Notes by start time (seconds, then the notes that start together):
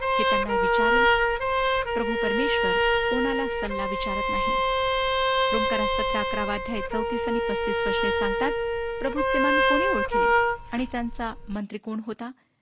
0.00 C5
0.48 A#4
1.39 C5
1.85 A#4
3.69 C5
6.90 A#4
9.16 C5
10.10 A#4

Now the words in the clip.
हे त्यांना विचारेल? प्रभू परमेश्वर कोणाला सल्ला विचारत नाही. रोमकारासपत्र अकरावा अध्याय चौतीस आणि पस्तीस वचने सांगतात प्रभूचे मन कोणी ओळखिले आणि त्यांचा मंत्री कोण होता?